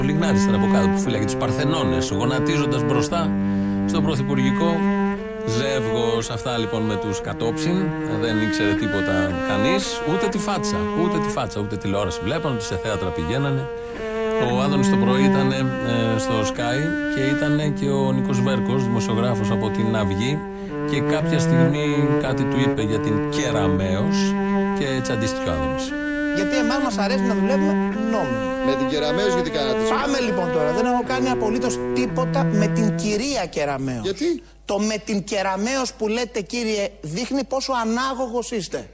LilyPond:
\new Staff \with { instrumentName = "cello" } { \time 4/4 \tempo 4 = 58 g4 c4 d4 g,4 | g4 a4 ais4 dis4 | dis'8 d'8 c'8 ais8 gis4 ais4~ | ais4. a8 g4 c'4 |
d'4 g2. | d8 e8 d8 cis8 d4 g4 | c'4 d'4 g4 c'4 | b8 a8 b4 b,4 e4 | }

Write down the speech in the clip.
Ο Λιγνάδη ήταν από κάτω που φύλαγε τους Παρθενώνες, γονατίζοντας μπροστά στο πρωθυπουργικό ζεύγος. Αυτά λοιπόν με τους κατόψιν. Δεν ήξερε τίποτα κανείς, ούτε τη φάτσα. Ούτε τη φάτσα, ούτε τηλεόραση βλέπαν, ότι σε θέατρα πηγαίνανε. Ο Άδωνης το πρωί ήταν ε, στο Sky και ήταν και ο Νίκος Βέρκος, δημοσιογράφος από την Αυγή. Και κάποια στιγμή κάτι του είπε για την Κεραμαίο και έτσι αντίστοιχε ο Άδωνης. Γιατί εμάς μας αρέσει να δουλεύουμε νόμιμα. Με την Κεραμαίο, γιατί κάνατε. Πάμε λοιπόν τώρα. Δεν έχω κάνει απολύτως τίποτα με την κυρία Κεραμαίο. Γιατί; Το με την Κεραμαίο που λέτε κύριε δείχνει πόσο ανάγωγος είστε.